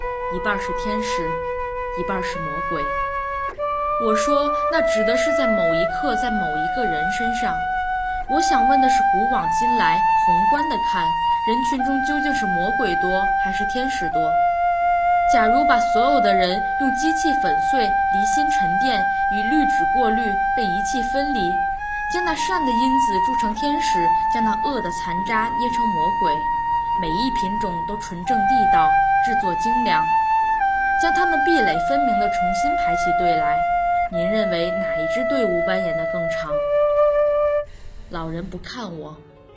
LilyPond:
\new Staff \with { instrumentName = "flute" } { \time 4/4 \tempo 4 = 51 b'2 cis''4 d''4 | e''4 fis''2 g''4 | a''4 ais''4 g''2 | f''2 g''2~ |
g''2~ g''8 gis''8 ais''4 | a''4 ais''2. | g''4 a''4 g''4 f''4~ | f''4 e''2 d''4 | }